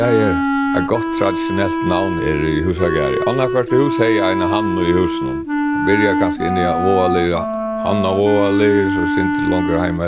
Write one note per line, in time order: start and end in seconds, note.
0.00 0.90 C#4
0.91 2.73 E4
2.75 3.66 F#4
3.66 5.45 E4
5.45 6.36 D4
6.36 7.26 B3
7.31 8.22 A3
8.22 10.00 D4